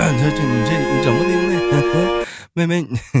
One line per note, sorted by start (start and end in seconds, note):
0.00 1.50 G#3
0.00 0.77 D#4
0.00 1.51 C5
0.00 2.24 G#5
0.77 2.24 F4
1.51 2.24 A#3
1.51 2.24 D5